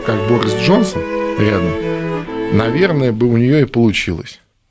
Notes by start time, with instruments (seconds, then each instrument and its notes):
0.00 cello A3, viola F#4, violin A4 C#5
0.25 cello G#3
0.44 cello F#3, violin D5
0.91 cello G#3, viola E4, violin B4
1.35 cello A3, violin C#5
1.60 violin A4
1.80 cello E3, violin B4
2.02 violin G#4
2.13 viola D4
2.25 cello A2, viola C4, violin E4 A4